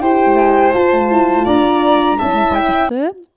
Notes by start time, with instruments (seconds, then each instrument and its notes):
0.00 tuba E4, horn G4, violin C5, flute G5
0.73 tuba F4, horn F4, flute A5
1.09 tuba E4
1.44 tuba D4, violin D5, flute A#5
2.18 tuba C#4, horn E4, violin E5, flute A5
2.54 flute G5